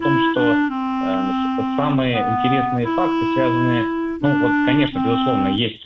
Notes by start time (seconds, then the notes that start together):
0.00 E4
0.35 D4
0.69 C4
2.11 B3
2.82 E4
4.20 D4
4.91 C4